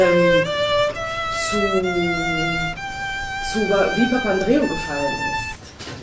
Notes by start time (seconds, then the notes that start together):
0.00 C5
0.44 D5
0.94 E5
1.83 F5
2.76 G5
4.61 A5